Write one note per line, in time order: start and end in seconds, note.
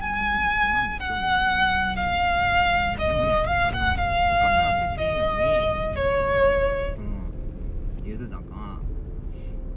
0.00 1.00 G#5
1.00 1.96 F#5
1.96 2.96 F5
2.98 3.46 D#5
3.46 3.71 F5
3.73 3.97 F#5
3.97 4.97 F5
4.97 5.95 D#5
5.95 6.95 C#5